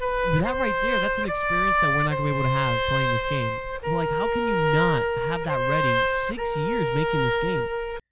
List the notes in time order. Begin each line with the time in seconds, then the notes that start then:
0.00 B4
0.43 C5
1.27 D5
2.10 C5
3.82 A#4
5.47 C5
6.37 A#4